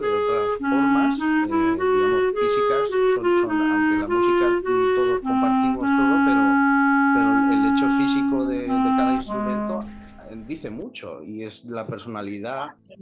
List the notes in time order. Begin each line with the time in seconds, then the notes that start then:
0.00 G#4
0.59 C#4
1.17 D#4
1.48 E4
1.76 F#4
2.32 G#4
2.88 F#4
3.20 F4
3.46 D#4
4.07 F4
4.62 F#4
5.21 C4
5.77 C#4
8.64 C4
9.25 G#3